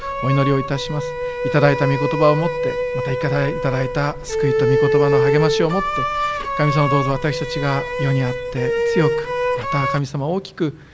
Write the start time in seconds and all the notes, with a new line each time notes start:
0.00 C#5
0.71 B4
4.28 A4
5.69 D5
6.44 C#5
7.12 B4
8.55 A#4
9.24 B4
9.62 C#5